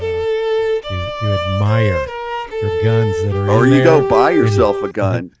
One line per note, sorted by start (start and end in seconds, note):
0.00 0.82 A4
0.83 1.65 D5
1.66 2.06 C5
2.06 2.47 A#4
2.50 3.30 A4
3.30 4.91 G4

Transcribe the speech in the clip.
uh, you you admire your guns that are or you go buy and yourself a gun